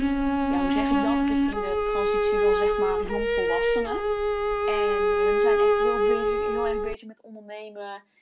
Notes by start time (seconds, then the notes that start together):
0.00 C#4
1.52 G#4
3.09 A#4
3.85 G#4